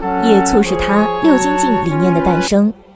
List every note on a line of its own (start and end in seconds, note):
0.00 0.62 F#3
0.00 0.63 C#4
0.00 0.60 A4
0.00 0.62 F#5
0.60 1.21 F3
0.60 1.24 G#4
0.60 2.15 C#5
0.60 1.24 G#5
1.21 1.83 F#3
1.21 1.86 F#4
1.21 1.85 A5
1.87 2.48 C#4
1.87 2.48 F4
1.87 2.48 G#5
2.18 2.48 B4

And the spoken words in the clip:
也促使他六精进理念的诞生。